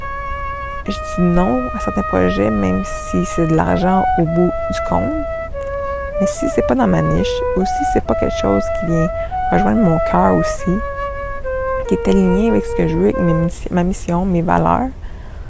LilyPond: \new Staff \with { instrumentName = "flute" } { \time 4/4 \tempo 4 = 142 cis''2 dis''2~ | dis''1~ | dis''8 e''8 fis''4 e''2~ | e''4 cis''4. d''8 e''8 d''8 |
cis''4 b'4 fis''4 e''4~ | e''4 dis''8 e''8 fis''4 e''4 | dis''4 cis''2 c''4 | ais'2. c''4 | }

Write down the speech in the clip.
Je dis non à certains projets, même si c'est de l'argent au bout du compte. Mais si c'est pas dans ma niche, ou si c'est pas quelque chose qui vient rejoindre mon cœur aussi, qui est aligné avec ce que je veux, avec ma mission, mes valeurs,